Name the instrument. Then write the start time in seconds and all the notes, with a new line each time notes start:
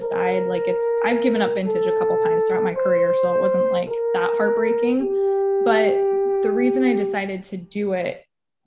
horn
0.00 A#4
1.64 A4
2.75 C5
3.87 A#4
4.99 G4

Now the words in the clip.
side like it's i've given up vintage a couple times throughout my career so it wasn't like that heartbreaking. But the reason i decided to do it